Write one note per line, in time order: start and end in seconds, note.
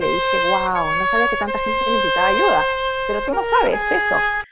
0.00 0.70 C5
0.74 1.46 C#5
1.46 3.31 C5
3.32 3.69 A#4
3.71 4.44 G#4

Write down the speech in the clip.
le dije, wow, no sabía que tanta gente necesitaba ayuda, pero tú no sabes eso